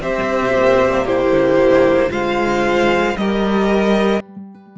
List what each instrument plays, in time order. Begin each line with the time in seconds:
0.00 cello C4, viola G4, violin C5 E5
1.04 cello A#3, viola E4, violin G4 C5
2.09 cello G#3, viola F4, violin C5 F5
3.16 cello G3, viola G4, violin A#4 D#5